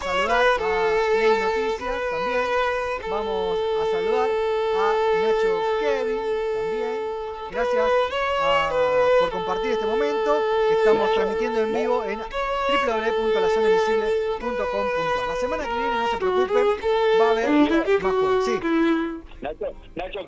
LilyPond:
\new Staff \with { instrumentName = "violin" } { \time 4/4 \tempo 4 = 100 cis''8 b'8 a'2 b'4~ | b'4 a'2.~ | a'1~ | a'8 b'4 cis''4 b'4 a'8~ |
a'1~ | a'8 cis''4 a'2~ a'8 | b'2 ais'4 fis'8 gis'8 | a'4 d'8 e'16 g'16 fis'4 e'4 | }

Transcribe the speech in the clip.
saludar a Ley Noticias también. Vamos a saludar a Nacho Kevin también. Gracias a- por compartir este momento. Estamos transmitiendo en vivo en La semana que viene, no se preocupen, va a haber más juegos. Sí. Nacho, Nacho